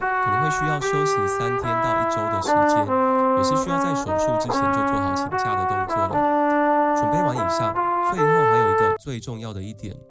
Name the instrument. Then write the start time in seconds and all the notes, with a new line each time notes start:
trombone
0.01 F#4
0.81 G4
1.63 E4
2.46 D4
2.86 C4
3.66 C#4
4.06 D#4
4.52 C#4
5.31 F#4
5.88 E4
6.12 D4
7.37 E4
7.75 F4
8.17 A4